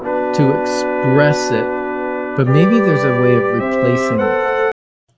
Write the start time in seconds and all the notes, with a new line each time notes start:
0.00 B3 D4 F#4 B4
2.44 G3 G4 B4 D5
3.59 C4 C5 E5
4.16 B3 A4 F#5
4.43 A3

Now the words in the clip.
to express it, but maybe there's a way of replacing it